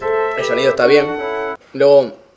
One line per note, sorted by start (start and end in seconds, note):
0.00 0.78 A3
0.00 0.38 A4
0.00 0.37 C5
0.00 0.79 E5
0.38 0.77 G4
0.38 0.77 B4
0.78 1.17 D4
0.78 1.18 F#4
0.78 1.56 A4
0.78 1.56 F#5
1.17 1.56 C#4
1.17 1.56 E4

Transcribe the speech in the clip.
El sonido está bien. Luego